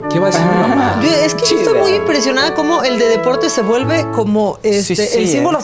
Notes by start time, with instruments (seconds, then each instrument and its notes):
0.00 tuba D3, trombone D4, horn F#4, trumpet D5
0.49 tuba B3
0.96 tuba E3, trombone E4, horn G#4
1.42 tuba A3, horn A4, trumpet C#5
1.92 tuba G#3
2.37 tuba F#3, trombone F#4, trumpet D5
2.83 tuba G#3, trombone E4, horn B4, trumpet E5
3.11 tuba E3
3.31 tuba A3, horn A4, trumpet C#5
3.78 tuba A2, trombone C#4, horn E4, trumpet A4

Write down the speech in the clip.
¿Qué va a decir mi mamá? Yo- es que yo estoy muy impresionada cómo el de deporte se vuelve como este, Sí, sí, el símbolo ¿eh?